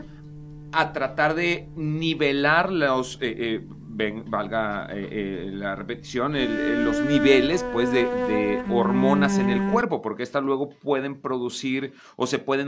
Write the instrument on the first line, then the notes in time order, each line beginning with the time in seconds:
cello
0.00 D3
6.37 D4
7.50 B3
8.64 G3